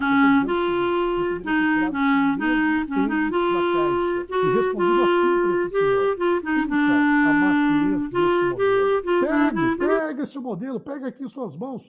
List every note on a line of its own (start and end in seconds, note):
0.00 0.45 C#4
0.45 1.40 F4
1.44 1.91 D#4
1.91 2.37 C#4
2.37 2.85 D#4
2.87 3.07 C#4
3.07 3.30 D#4
3.30 4.25 F4
4.29 4.75 F#4
4.75 5.70 F4
5.71 6.17 G4
6.17 6.40 F4
6.42 6.66 D#4
6.68 8.10 D4
8.11 8.55 F4
8.55 9.03 G4
9.03 9.27 F4
9.27 9.51 D4
9.52 9.76 E4
9.77 9.87 F4
9.87 9.99 G4